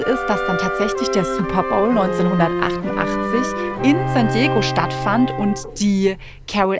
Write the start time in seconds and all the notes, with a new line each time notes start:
0.00 B3 G4 D5 F5
0.94 C4 C5 E5
1.42 D5
1.88 F3 G#4 D#5
2.36 F4
2.81 G3 D4 B4 D5
3.30 D#4
3.54 F4
3.74 C3 D#4 G4 C5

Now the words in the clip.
ist, dass dann tatsächlich der Super Bowl 1988 in San Diego stattfand und die Carol